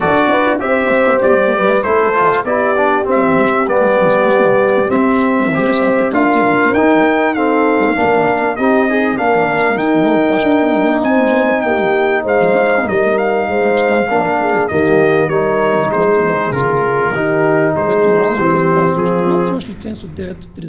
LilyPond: <<
  \new Staff \with { instrumentName = "trumpet" } { \time 4/4 \tempo 4 = 98 d''4 e''4 d''4 c''4 | d''4 e''4 d''2 | e''2 f''4 g''4 | f''2 dis''4 f''4 |
g''2 gis''4 g''4 | f''4 dis''8 f''2~ f''8 | dis''4 cis''4 c''4 ais'4~ | ais'4 c''2 gis'4 | }
  \new Staff \with { instrumentName = "horn" } { \time 4/4 a'8 b'8 c''4. b'8 a'4 | g'1~ | g'4 c''4 ais'2 | a'4 ais'4 g'8 dis'8 ais'4~ |
ais'2 c''4 g'4 | c''4 ais'4 c''4 ais'8 gis'8 | g'4 ais'4 gis'2 | g'4 gis'4 g'4 f'4 | }
  \new Staff \with { instrumentName = "trombone" } { \time 4/4 fis'4 g'2 e'8 f'8 | e'8 d'8 c'4 b2 | c'4 g'4 f'4 dis'4 | c'4 d'4 dis'8 gis'8 d'4 |
dis'1~ | dis'2. d'4 | ais4 dis'2 f'4 | dis'2 c'2 | }
  \new Staff \with { instrumentName = "tuba" } { \time 4/4 d'4 c'4 g4 a4 | b4 c'4 g2 | c'2 d'4 dis'4~ | dis'4 ais4 c'4 ais4 |
dis'4 d'4 c'4 ais4 | gis4 g4 gis4 ais4 | dis4 g4 gis4 cis4 | dis4 gis4 e4 f4 | }
>>